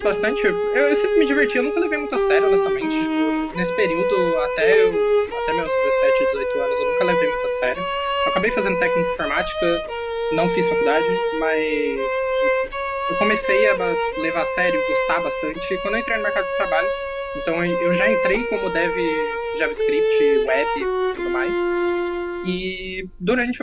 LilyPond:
\new Staff \with { instrumentName = "violin" } { \time 4/4 \tempo 4 = 85 gis'2. g'4 | dis'4 b'4. a'8 gis'8 ais'8 | c''4 b'2 cis''4 | b'4 dis''4 ais'2~ |
ais'4 c''4 cis''4 c''8 ais'8 | c''2 cis''2~ | cis''4 c''4 ais'2 | a'4 ais'8 fis'8 f'2 | }